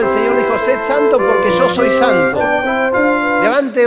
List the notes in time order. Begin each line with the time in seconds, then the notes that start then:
0.00 C4 E4 G4 C5
0.31 B3
0.59 A3 A4
1.16 G3 F4 B4 D5
1.48 F3
1.74 C4 G4 C5 E5
2.08 F5
2.33 B3 D4 D5
2.39 G5
2.62 C4 E4 C5
2.92 D4 F4 F5
3.21 B4